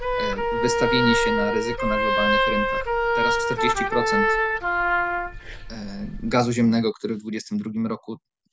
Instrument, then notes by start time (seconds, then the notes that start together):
oboe
0.00 B4
0.36 A#4
1.78 C5
2.86 A#4
3.56 A4
3.74 G4
3.90 A4
4.61 F4